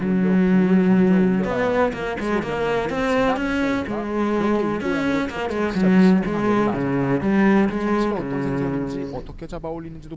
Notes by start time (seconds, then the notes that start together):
0.00 F#3
1.44 B3
1.93 A#3
2.19 G#3
2.42 A#3
2.90 C4
3.36 C#4
3.87 G#3
4.80 C#4
5.29 A#3
5.49 G#3
5.74 F#3
6.25 G#3
6.73 C#3
7.20 G3
7.69 G#3
8.18 C#3